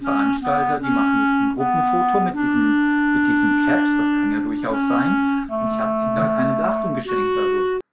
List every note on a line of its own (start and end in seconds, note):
0.00 0.39 C#4
0.40 0.79 B3
0.79 1.56 C#4
1.56 2.33 B3
2.33 4.67 D4
4.68 5.46 C#4
5.48 7.03 A3
7.04 7.81 F#4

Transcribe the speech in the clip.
Veranstalter. Die machen jetzt ein Gruppenfoto mit diesen mit diesen Caps. Das kann ja durchaus sein. Und ich habe ihm gar keine Beachtung geschenkt. Also